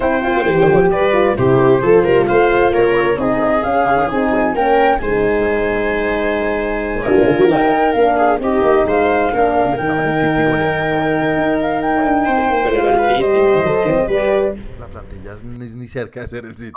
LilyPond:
<<
  \new Staff \with { instrumentName = "flute" } { \time 4/4 \tempo 4 = 132 g''2 d''4 c''4~ | c''4 f''4 cis''4 dis''4 | f''4 gis''4 g''4 gis''4~ | gis''1~ |
gis''8 g''4 f''4 dis''4 f''8~ | f''4. g''2~ g''8~ | g''4. f''8 g''2 | f''4 dis''2 d''4 | }
  \new Staff \with { instrumentName = "viola" } { \time 4/4 c''2 b'4 g'4 | a'8 ais'8 c''4 ais'4 gis'4~ | gis'2 ais'4 c''4~ | c''2.~ c''8 ais'8~ |
ais'2 gis'8 g'4 c''8~ | c''8 ais'2.~ ais'8~ | ais'2. c''4~ | c''8 b'8 c''2 b'4 | }
  \new Staff \with { instrumentName = "horn" } { \time 4/4 e'8 f'8 g'4. f'8 e'4 | f'2. dis'4 | cis'4 dis'4 cis'4 dis'4~ | dis'2.~ dis'8 f'8~ |
f'8 dis'4 d'4 dis'4.~ | dis'8 d'4 dis'2~ dis'8~ | dis'1 | f'4 g'4 a'8 c'8 g'4 | }
  \new Staff \with { instrumentName = "tuba" } { \time 4/4 c'4 e8 f8 g4 c4 | f8 g8 a4 ais4 c'4 | cis'4 c'4 ais4 gis4~ | gis2.~ gis8 d'8~ |
d'8 dis'4 ais4 c'8 ais8 gis8~ | gis8 ais4 dis2~ dis8~ | dis4 dis'4. d'8 c'8 ais8 | gis4 g4 fis4 g4 | }
>>